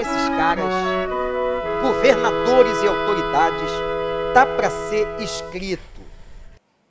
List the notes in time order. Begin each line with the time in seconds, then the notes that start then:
0.00 C#4 E4 E5 G#5
0.31 D#5
0.54 F#3 F#4 C#5 F#5
0.83 E5
1.06 B3 B4 D#5
1.32 E5
1.61 E3 G#4